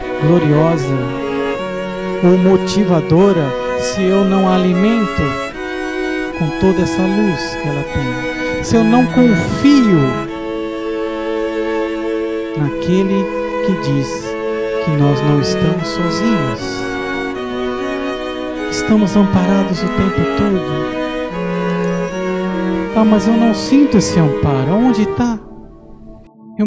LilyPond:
<<
  \new Staff \with { instrumentName = "violin" } { \time 4/4 \tempo 4 = 76 b'4 cis''2. | dis''2 e''4 fis''4 | gis''2 fis''4 gis''8 fis''8 | e''4 cis''2. |
b'2 cis''4 dis''4 | e''4 fis''4 dis''4. fis''8 | dis''4 e''4 dis''4 cis''4~ | cis''4 dis''4 b'4 ais'4 | }
  \new Staff \with { instrumentName = "violin" } { \time 4/4 fis'4. gis'8 ais'2 | b'4 dis''4 cis''4 b'4~ | b'1~ | b'4 a'2. |
b'2 a'2 | b'4 fis'2~ fis'8 gis'8 | ais'4 gis'4 fis'8 b'4. | ais'2~ ais'8 gis'4 g'8 | }
  \new Staff \with { instrumentName = "viola" } { \time 4/4 dis'4 cis'4 fis'2~ | fis'4 gis'2 fis'4 | e'2 dis'4 e'8 dis'8 | e'1~ |
e'2. fis'4 | e'4 cis'4 b8 cis'8 dis'4~ | dis'8 cis'8 b8 cis'8 dis'4 gis'4 | fis'8 e'8 dis'2. | }
  \new Staff \with { instrumentName = "cello" } { \time 4/4 b4 ais4 fis2 | b4 c'4 cis'4 dis'4 | e'2 b4 e4 | gis4 a2. |
gis2 a4 gis8 fis8 | gis4 ais4 b2 | g4 gis8 ais8 b4 f4 | fis4 g4 gis4 dis4 | }
>>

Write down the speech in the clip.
gloriosa ou motivadora se eu não alimento com toda essa luz que ela tem? Se eu não confio naquele que diz que nós não estamos sozinhos? Estamos amparados o tempo todo. Ah, mas eu não sinto esse amparo. Onde está? Eu